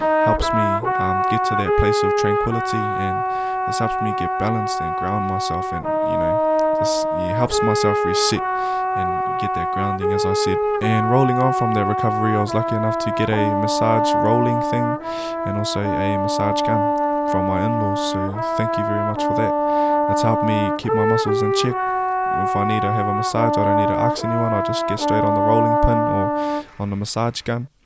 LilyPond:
\new Staff \with { instrumentName = "trombone" } { \time 4/4 \tempo 4 = 72 dis'8 e'8 fis'4 gis'4 fis'4~ | fis'2. dis'4~ | dis'4 gis'4 fis'2 | gis'4 fis'2 e'4 |
d'2 e'4 d'4~ | d'2 e'4 d'4~ | d'4 a'8 g'8 fis'2 | d'4 e'4 d'2 | }